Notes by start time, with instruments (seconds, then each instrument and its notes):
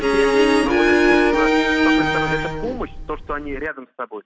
0.00 cello C#4, viola C#4, violin G#4 A#5
0.33 viola D#4
0.65 cello D4, viola F4, violin A#4 G#5
1.32 viola D#4, cello D#4, violin G5
1.99 cello D#3